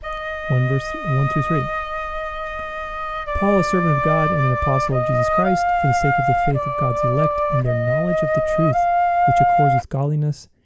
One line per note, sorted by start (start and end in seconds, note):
0.02 3.26 D#5
3.26 4.90 D5
4.91 5.43 D#5
5.43 6.53 F5
6.53 7.62 D5
7.64 8.72 D#5
8.72 9.81 F5